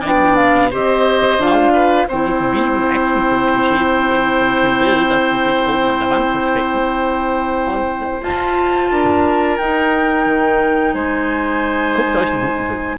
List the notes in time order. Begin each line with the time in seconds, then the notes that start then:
0.00 B3 D4 D5
0.06 G5
0.35 F5
0.70 C4 G4 C5 D#5
1.37 D4 F4 F5
1.73 B4
2.08 C4 E4 C5 G5
8.21 F4 A5
8.90 D4 A#4
9.57 D#4 G5
10.25 D#3
10.93 G#3 C5 G#5